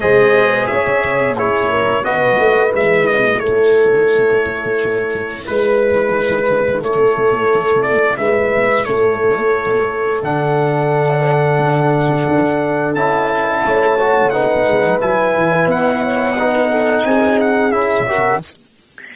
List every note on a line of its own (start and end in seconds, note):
0.00 0.69 G#3
0.00 1.37 G#4
0.00 0.69 C5
0.00 0.66 D#5
0.66 2.04 C#4
0.66 1.37 C#5
0.66 1.35 E5
1.37 2.03 E4
1.37 1.69 G#4
1.37 2.04 C#5
1.69 2.03 A#4
2.03 2.38 B3
2.03 2.69 F#4
2.03 3.41 B4
2.03 2.72 D#5
2.38 2.72 A3
2.69 3.39 G#3
2.69 10.19 E4
2.69 3.06 E5
3.06 3.39 D#5
3.39 5.44 A3
3.39 5.44 A4
3.39 5.43 C#5
5.44 6.82 G#3
5.44 6.81 B4
5.44 6.82 B4
6.81 8.17 A3
6.81 8.17 A4
6.81 7.82 C#5
7.82 8.16 D5
8.16 8.86 G#3
8.16 8.86 B4
8.16 8.84 E5
8.84 10.22 A3
8.84 13.63 A4
8.84 10.21 C#5
10.22 12.27 D3
10.22 12.96 D4
10.22 12.94 F#5
12.28 12.94 D4
12.94 13.62 C#4
12.94 13.98 E4
12.94 14.30 A5
13.65 14.66 A3
13.65 14.33 C#5
13.99 14.32 F#4
14.30 15.00 D#4
14.30 16.03 B4
14.30 14.98 F#5
14.66 15.00 G#3
15.00 15.36 F#3
15.00 16.36 E4
15.00 15.69 G#5
15.36 15.66 E3
15.66 17.03 B3
15.66 17.05 F#5
16.03 16.37 C#5
16.38 17.72 D#4
16.38 16.70 B4
16.70 17.04 A4
17.04 17.72 C4
17.04 18.08 G#4
17.04 17.39 G#5
17.40 17.71 F#5
17.71 18.39 C#4
17.71 18.06 E4
17.71 18.39 E5
18.07 18.39 F#4
18.07 18.39 A#4